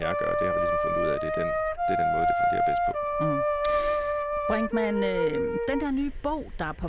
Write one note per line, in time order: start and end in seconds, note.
0.00 1.14 D5
1.14 1.73 D#5
1.76 2.93 F5
2.93 4.69 D5
4.70 5.88 A#4